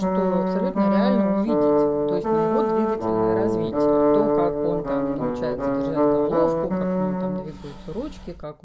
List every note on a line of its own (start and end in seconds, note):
0.00 0.73 F#3
0.73 1.45 G3
1.45 2.19 D3
2.23 2.97 A3
2.99 3.71 A2
3.71 4.82 D3
4.83 5.17 C#3
5.17 5.54 B2
5.57 5.93 C#3
5.93 6.29 D3
6.29 6.66 E3
6.69 7.43 F#3